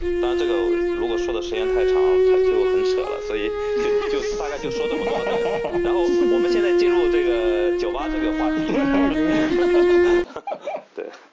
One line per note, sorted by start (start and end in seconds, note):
0.02 1.52 F4
1.52 3.03 F#4
3.03 4.55 G#4
4.57 5.70 A#4
5.70 7.98 F4
7.99 8.74 D#4
8.74 9.12 C#4
9.12 9.49 D#4
9.49 10.24 F4